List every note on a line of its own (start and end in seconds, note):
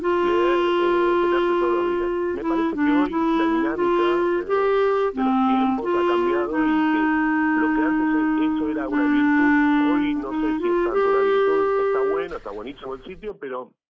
0.00 2.39 F4
2.39 2.73 E4
2.73 3.07 D4
3.09 3.74 E4
3.74 4.43 F4
4.46 5.12 G4
5.12 5.80 C4
5.82 6.49 F4
6.49 8.87 D#4
8.87 10.24 D4
10.26 10.59 D#4
10.59 10.91 F4
10.91 12.28 G4